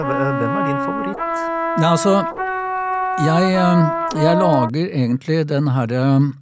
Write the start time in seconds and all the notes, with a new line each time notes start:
0.01 C#4
1.17 E4
2.37 F#4
3.53 E4
4.13 D#4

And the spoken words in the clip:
ja. Hvem er din favoritt? Nei, altså, jeg, eh, jeg lager egentlig den herre